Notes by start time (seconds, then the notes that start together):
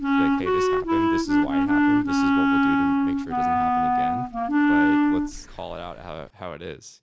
0.00 C#4
0.42 F#4
0.84 E4
1.25 D4
1.46 C#4
1.65 D4
2.03 C#4
3.28 B3
4.30 A#3
4.48 D4